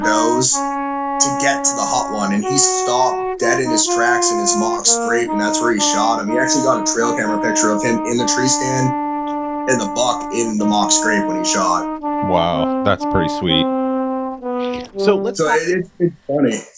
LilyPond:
\new Staff \with { instrumentName = "saxophone" } { \time 4/4 \tempo 4 = 125 dis'4 cis'2.~ | cis'4 fis'2 f'8 dis'8 | f'2 ais4 dis'4 | d'4 dis'4. d'8 dis'4~ |
dis'4 d'2.~ | d'2 dis'2~ | dis'4 d'4 c'4 d'4 | c'2 b4 g4 | }